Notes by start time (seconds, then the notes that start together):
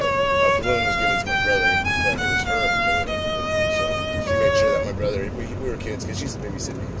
0.00 C#5
0.63 F5
1.26 G5
1.84 G#5
2.17 F#5
2.45 F5
3.06 D#5
4.26 C#5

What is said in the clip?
Uh, a balloon was given to my brother, but it was her balloon. So she made sure that my brother. We, we were kids because she's a babysit me.